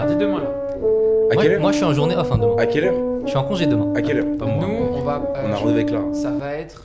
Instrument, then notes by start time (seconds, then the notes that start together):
tuba
0.00 D4
0.38 C#4
0.81 A3
1.59 D4
1.97 B3
2.39 A#3
2.82 B3
3.23 C#4
3.58 D4
4.42 C#4
4.77 B3
5.19 C#4
5.61 D4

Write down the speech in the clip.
lundi, demain là. À moi, quelle heure moi, je suis en journée off hein, demain. À quelle heure Je suis en congé demain. À quelle heure Pas moi. Nous, on va. euh, On a rendez-vous avec Clara. ça va être.